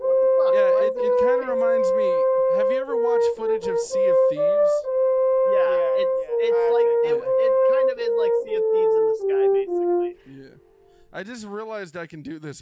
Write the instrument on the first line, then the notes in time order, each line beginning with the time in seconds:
horn
0.00 C5
0.95 B4
1.46 C5
2.88 A#4
3.37 A4
3.62 A#4
3.90 C5
4.35 D5
4.83 C5
6.28 A#4
7.23 C5
7.97 A#4
8.47 A4
9.19 G4
9.66 F4